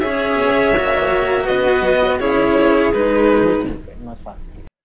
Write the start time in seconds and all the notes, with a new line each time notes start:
0.00 C#4 G#4 C#5 E5
0.76 A#3 F#4
1.43 B3 B4 D#5
2.19 C#4 E4 G#4 C#5
2.93 G#3 D#4 B4